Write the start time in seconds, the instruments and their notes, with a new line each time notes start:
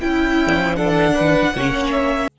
0.00 cello C#4, viola E4, violin E4 G5
0.75 viola D4, cello D4, violin A4 F#5
1.14 violin B4
1.53 cello A#3, viola C#4, violin C#5
1.91 violin E5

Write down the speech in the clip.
Então é um momento muito triste,